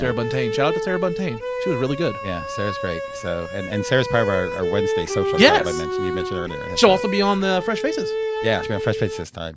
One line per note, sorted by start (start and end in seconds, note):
0.02 1.39 A4
1.39 1.85 B4
1.86 3.70 C#5
3.70 4.60 B4
4.60 5.06 A4
5.08 5.53 G4
5.53 6.45 F#4
6.48 7.40 B4
7.41 9.24 A4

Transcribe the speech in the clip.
Sarah Buntain. Shout out to Sarah Buntain. She was really good. Yeah, Sarah's great. So, and, and Sarah's part of our, our Wednesday social Yes. club I mentioned. You mentioned earlier. She'll So- also be on the Fresh Faces. Yeah, she'll be on Fresh Faces this time.